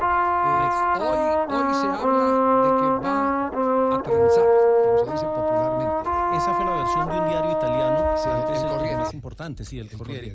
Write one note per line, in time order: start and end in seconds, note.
0.00 0.99 F4
0.99 1.47 D#4
1.47 1.98 C#4
2.01 3.01 C4
3.01 3.52 C#4
3.53 4.04 C4
4.05 5.06 A#3
5.06 6.05 D#4
6.05 7.06 F4
7.08 9.11 D#4